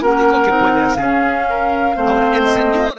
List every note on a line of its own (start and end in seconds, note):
0.00 0.48 A#3
0.00 0.47 C#4
0.00 0.97 A#4
0.00 0.93 F#5
0.47 0.97 C4
0.47 0.96 D#4
0.93 1.94 C#4
0.93 1.95 C#4
0.93 1.45 G#4
0.93 2.39 F5
1.49 1.96 A#4
1.95 2.91 A3
1.95 2.91 C4
1.95 2.91 C5
2.43 2.91 D#5